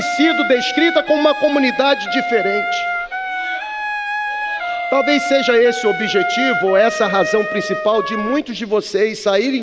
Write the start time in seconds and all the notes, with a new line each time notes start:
0.00 F5
0.53 F#5
1.05 G#5
2.06 F5
3.10 F#5
3.60 G#5
4.59 F5
5.64 F#5
6.14 F5
6.66 D#5
7.91 C#5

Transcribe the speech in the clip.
sido descrita como uma comunidade diferente. Talvez seja esse o objetivo ou essa a razão principal de muitos de vocês saírem